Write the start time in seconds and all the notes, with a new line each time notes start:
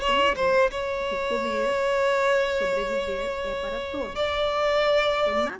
0.00 C#5
0.36 C5
0.71 C#5
4.15 D5